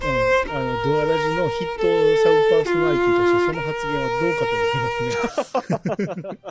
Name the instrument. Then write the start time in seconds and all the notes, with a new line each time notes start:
violin
0.01 C5
0.47 A#4
1.77 A4
2.65 F4
3.53 A#4